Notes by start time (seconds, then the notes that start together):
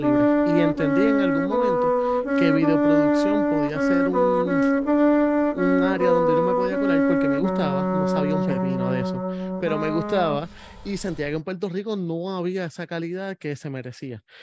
0.00 D4
0.76 C#4
1.49 B3
2.24 C#4
2.60 D4
3.74 C#4
4.12 B3
4.44 C#4
4.85 D4
5.55 C#4
5.98 B3
6.70 C#4
7.41 F#3
9.64 G#3